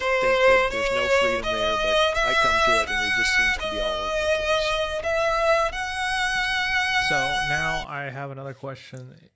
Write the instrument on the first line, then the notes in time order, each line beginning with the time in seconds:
violin
0.00 C5
0.70 C#5
1.43 D#5
2.14 E5
2.86 F#5
3.59 D#5
5.03 E5
5.71 F#5